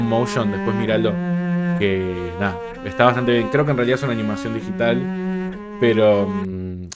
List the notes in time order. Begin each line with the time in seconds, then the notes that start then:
0.00 G#3
0.40 G3
0.90 F3
1.83 A#3
2.75 C4
3.68 C#4
4.60 F#3
5.53 G#3